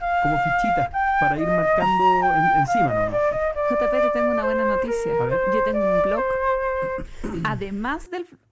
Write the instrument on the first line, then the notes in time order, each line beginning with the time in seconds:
flute
0.00 F5
0.92 G5
1.37 D#5
1.80 A#5
2.22 G5
2.67 F5
2.88 D#5
3.11 D5
3.31 D#5
3.54 D5
4.42 C5
4.87 A#4
5.30 C5
5.73 D5
6.16 C5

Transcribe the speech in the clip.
como fichitas para ir marcando en- encima nomás. JP, te tengo una buena noticia. A ver. Yo tengo un blog. Además del.